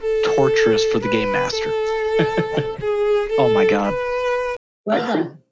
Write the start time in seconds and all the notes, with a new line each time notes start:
0.00 A4
1.01 B4
1.51 A4
2.80 G#4
3.29 A4
3.84 B4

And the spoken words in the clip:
torturous for the game master. Oh my god. Well I think done.